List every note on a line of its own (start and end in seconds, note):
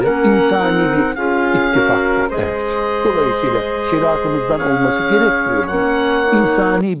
0.00 0.60 A#3
0.00 0.57 C#4
0.00 1.13 A#4
0.00 1.15 F#5
0.57 1.16 C4
0.57 1.14 D#4
1.15 2.29 C#4
1.15 1.71 F4
1.15 1.73 G#4
1.15 2.28 F5
1.71 2.28 F#4
1.71 2.29 A#4
2.29 4.57 G#3
2.29 5.69 G#4
2.29 4.55 C5
2.29 4.57 D#5
4.56 5.70 C#4
4.56 6.81 C#5
4.56 5.67 F5
5.67 6.81 A#3
5.67 6.26 C#4
5.67 6.80 F#5
6.26 6.81 D#4